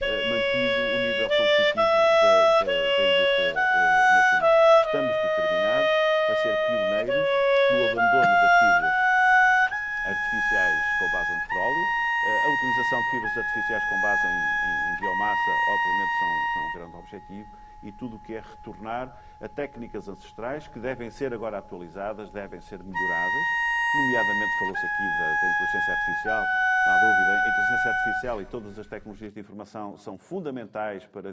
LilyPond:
\new Staff \with { instrumentName = "clarinet" } { \time 4/4 \tempo 4 = 68 cis''4. d''8 e''4 cis''4 | fis''4 e''8 dis''2~ dis''8 | cis''4 f''4 fis''4 gis''4~ | gis''4 ais''2 gis''4~ |
gis''4 ais''2 gis''4~ | gis''1~ | gis''2 ais''2 | gis''4.~ gis''16 fis''2~ fis''16 | }